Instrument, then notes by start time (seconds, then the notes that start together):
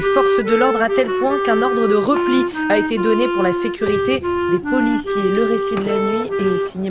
clarinet
0.01 G4
0.43 A4
0.86 G4
1.04 F#4
1.27 G4
2.09 F4
2.51 D#4
2.93 F4
3.78 G4
4.19 F4
4.61 D4
5.03 G4
5.84 A4
6.28 G4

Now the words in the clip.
forces de l'ordre à tel point qu'un ordre de repli a été donné pour la sécurité des policiers. Le récit de la nuit est signé